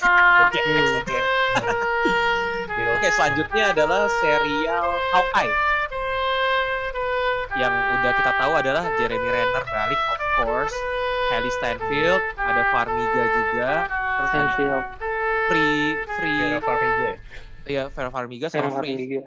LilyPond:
\new Staff \with { instrumentName = "oboe" } { \time 4/4 \tempo 4 = 112 f'4 ais'4 c''4 ais'4~ | ais'4 gis'4. g'8 ais'4~ | ais'4 c''4 d''4 c''4~ | c''4 b'4 g'2~ |
g'8 a'8 b'4 e''4 d''8 a'8 | b'2 a'4 g'4 | a'4. g'8 fis'2 | a'2 gis'4 a'4 | }